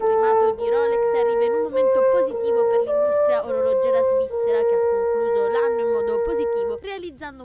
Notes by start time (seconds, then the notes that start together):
0.00 A4
0.58 A#4
1.71 C5
2.30 A#4
2.86 D5
3.46 C5
4.30 A#4